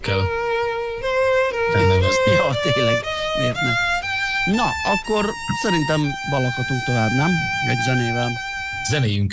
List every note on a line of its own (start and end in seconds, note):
0.04 1.01 A#4
1.01 1.51 C5
1.51 2.01 A#4
2.01 2.51 C5
2.52 3.03 D5
3.03 3.53 D#5
3.54 4.02 F5
4.02 4.52 G5
4.53 5.03 A5
5.04 6.03 A#5
6.03 9.06 G5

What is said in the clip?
kell elnevezni. ja, tényleg, miért ne? Na, akkor szerintem balakatunk tovább, nem? Egy zenével. Zenéjünk